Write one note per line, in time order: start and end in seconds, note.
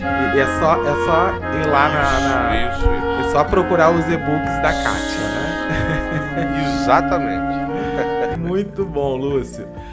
0.00 0.36 C#4
0.00 0.35 C#4
0.00 0.69 G#4
0.00 0.36 F5
0.35 0.71 C4
0.35 0.70 D#4
0.35 0.67 D#5
0.67 1.40 F4
0.67 1.40 A#4
0.67 1.37 C#5
0.73 1.41 A#3
1.38 2.10 C4
1.38 2.09 D#4
1.38 2.78 G#4
1.38 2.08 D#5
2.08 3.47 C#4
2.08 2.80 C#4
2.08 2.78 F5
2.78 3.49 A#3
2.78 3.48 A#4
2.78 4.20 F#5
3.47 4.20 C4
3.47 4.17 D#4
3.47 7.67 G#4
4.18 4.87 C#4
4.18 5.57 C#4
4.18 4.90 F5
4.87 6.27 D#4
4.87 6.29 D#5
5.57 6.26 C4
6.27 7.66 C#4
6.27 8.35 C#4
6.27 7.68 F5
7.66 8.35 A#3
7.66 8.35 A#4
7.66 8.35 F#5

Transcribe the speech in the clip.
E, e é, só, é só ir lá isso, na, na. Isso, isso. É só procurar os e-books da Kátia, né? Exatamente. muito bom, Lúcio.